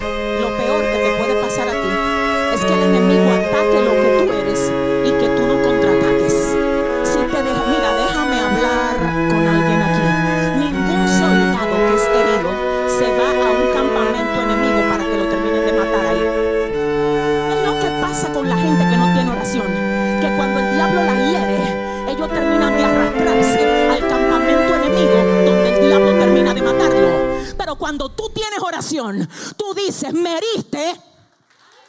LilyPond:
<<
  \new Staff \with { instrumentName = "violin" } { \time 4/4 \tempo 4 = 70 dis''2 e''4 dis''4~ | dis''4 cis''2.~ | cis''8 fis''2 gis''4.~ | gis''8 fis''4 e''4 dis''4.~ |
dis''8 e''4 cis''2 fis''8~ | fis''4. a''4 g''4.~ | g''2 e''4 f''4 | e''4 d''2 c''4 | }
  \new Staff \with { instrumentName = "violin" } { \time 4/4 c''2 cis''2 | c''4 gis'2.~ | gis'8 cis''4 b'2~ b'8~ | b'8 ais'4 b'2~ b'8~ |
b'4. a'2~ a'8~ | a'2~ a'8 b'4.~ | b'2. a'4 | g'8 c''4. b'4 g'4 | }
  \new Staff \with { instrumentName = "viola" } { \time 4/4 gis'2. a'4 | gis'8 fis'8 e'2.~ | e'4. dis'4 e'4 dis'8~ | dis'8 cis'4 gis'4 fis'4.~ |
fis'8 e'2. d'8~ | d'1~ | d'2 e'8 d'8 c'8 d'8 | e'4 a'4 g'8 f'8 e'4 | }
  \new Staff \with { instrumentName = "cello" } { \time 4/4 gis2 cis'4 fis4 | gis4 cis2~ cis8 cis'8 | b8 ais4 b4 e4.~ | e8 fis4 gis8 ais8 b4. |
a8 gis4 a2 d8~ | d4. f4 g4.~ | g2 gis4 a8 b8 | c'4 fis4 g4 c4 | }
>>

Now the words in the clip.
Lo peor que te puede pasar a ti es que el enemigo ataque lo que tú eres y que tú no contraataques. Si te deja, mira, déjame hablar con alguien aquí. Ningún soldado que es herido se va a un campamento enemigo para que lo terminen de matar ahí. ¿Qué es lo que pasa con la gente que no tiene oración? Que cuando el diablo la hiere, ellos terminan de arrastrarse al campamento enemigo donde el diablo termina de matarlo. Pero cuando tú tienes oración, tú dices, me heriste,